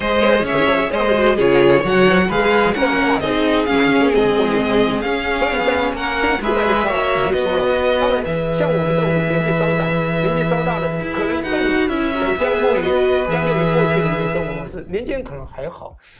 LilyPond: <<
  \new Staff \with { instrumentName = "violin" } { \time 4/4 \tempo 4 = 131 dis''4 e''4 dis''4 cis''4 | fis''4 f''4 fis''4 dis''4 | f''4 dis''2 f''4~ | f''4 fis''4 e''2 |
dis''2 e''2~ | e''1~ | e''4 fis''4 e''2 | dis''4 e''2. | }
  \new Staff \with { instrumentName = "violin" } { \time 4/4 c''4 cis''4 c''4 gis'4 | cis''4 b'4 ais'4 gis'4~ | gis'1~ | gis'4 ais'4 b'4 cis''4 |
b'1~ | b'1~ | b'2~ b'8 ais'8 b'4~ | b'1 | }
  \new Staff \with { instrumentName = "viola" } { \time 4/4 gis'2~ gis'8 fis'8 f'4 | fis'4 gis'4 cis'4 dis'4 | cis'4 c'2 cis'4~ | cis'2 gis'4 fis'4~ |
fis'2 gis'2~ | gis'1~ | gis'4 fis'4 e'8 fis'8 gis'4 | fis'4 gis'2. | }
  \new Staff \with { instrumentName = "cello" } { \time 4/4 gis4 cis'4 gis4 cis4 | fis4 gis4 ais4 c'4 | cis'4 gis2 cis'4 | b4 ais4 gis4 ais4 |
b2 e2~ | e1 | e'4 dis'4 cis'4 b4~ | b4 e2. | }
>>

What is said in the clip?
也很成功，这样的经济带动我们呢，已经习惯化的满足于我们过去的环境，所以在新时代的跳跃已经输了。当然，像我们这种年纪稍长、年纪稍大的，可能更可能僵固于。将就于过去的一种生活模式，年轻人可能还好，